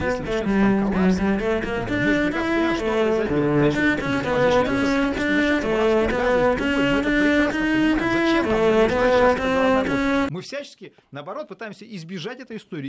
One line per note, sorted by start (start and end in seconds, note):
0.00 0.22 B3
0.26 0.45 A3
0.45 0.91 G3
0.94 1.17 F#3
1.18 1.39 G3
1.39 1.63 A3
1.64 1.87 A#3
1.88 2.31 D4
2.31 2.78 E4
2.78 3.25 A3
3.28 3.74 D3
3.74 3.97 D4
4.00 4.24 C#4
4.24 4.65 B3
4.65 5.12 C#4
5.17 5.62 D4
5.62 6.09 A3
6.10 6.57 B3
6.58 7.03 C#4
7.03 7.50 D4
7.51 7.98 D#4
7.99 8.44 E4
8.44 8.89 A3
8.89 9.36 B3
9.38 9.85 C4
9.87 10.29 C#4